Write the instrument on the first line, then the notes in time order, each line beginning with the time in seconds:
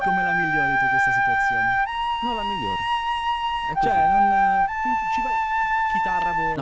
flute
0.00 G5
1.85 A#5
3.74 G5
4.67 A5